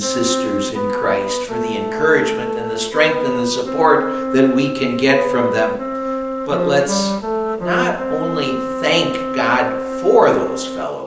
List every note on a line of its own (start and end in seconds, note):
0.01 0.73 C4
0.73 1.46 B3
1.48 2.91 A3
2.91 3.63 B3
3.63 5.06 C4
5.06 5.77 B3
5.77 6.49 C4
6.50 6.86 F3
6.86 7.21 G3
7.21 7.57 A3
7.59 7.95 F3
7.96 10.85 C4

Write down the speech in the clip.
sisters in Christ, for the encouragement and the strength and the support that we can get from them. But let's not only thank God for those fellow